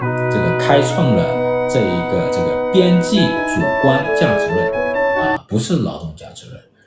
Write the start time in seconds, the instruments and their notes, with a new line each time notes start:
0.00 tuba B2, trombone D#4, horn F#4, trumpet B4
0.90 horn B4, trumpet F#5
1.33 tuba B3
3.13 tuba E4, trombone E4, trumpet G#5
3.37 tuba D#4
3.59 tuba C#4, horn C#5, trumpet A5
3.85 tuba B3
4.04 tuba A3, horn D5, trumpet G#5
4.28 tuba G#3
4.48 tuba A3, horn C#5, trumpet A5
4.72 tuba B3, trumpet G#5
4.93 tuba C#4, trumpet A5
5.14 tuba D#4, trombone F#4